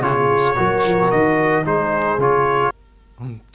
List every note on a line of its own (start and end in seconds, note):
0.00 0.54 C#3
0.00 0.55 F4
0.00 0.57 G#4
0.00 1.10 C#5
0.56 0.85 F#3
0.56 1.64 F#4
0.56 1.65 A#4
0.85 1.12 F3
1.10 1.65 D#3
1.10 1.64 D#5
1.64 2.17 G#3
1.64 2.18 D#4
1.64 2.71 G#4
1.64 2.20 C5
2.17 2.71 C#3
2.17 2.71 F4
2.17 2.71 C#5